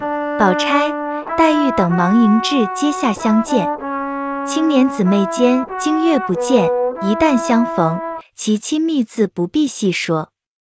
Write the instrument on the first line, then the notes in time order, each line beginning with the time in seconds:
trombone
0.00 D4
1.28 E4
1.89 F#4
3.18 E4
3.47 D4
3.80 C#4
5.04 E4
5.68 F#4
6.32 B3
6.95 E4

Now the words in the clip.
宝钗、黛玉等忙迎至阶下相见。青年姊妹间经月不见，一旦相逢，其亲密自不必细说。